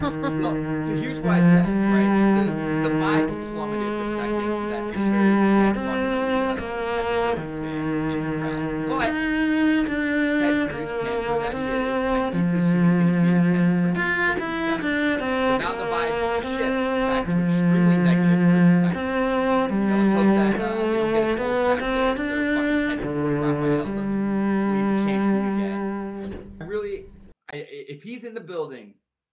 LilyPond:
\new Staff \with { instrumentName = "cello" } { \time 4/4 \tempo 4 = 73 dis4. f8 g4 dis4 | gis2 g4 c'4 | ais4 dis2 dis'4 | d'4 ais4 c'4 f4~ |
f4 f'8 e'8 d'8 c'8 ais4 | c'4 f2 c'4 | g4 a4 b8 c'8 d'4 | d4 g2. | }